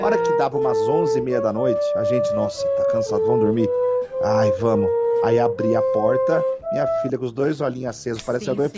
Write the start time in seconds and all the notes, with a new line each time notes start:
0.00 A#4
0.52 A4
1.28 C#5
1.55 D5
2.55 C#5
3.06 A4
3.56 B4
4.10 C5
4.58 A#4
5.56 C5
6.62 E5